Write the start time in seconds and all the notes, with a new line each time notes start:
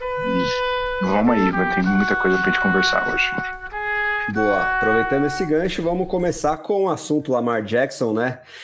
0.00 B4
1.25 A4
1.52 G4
1.84 F#4
3.71 G#4
4.34 F#4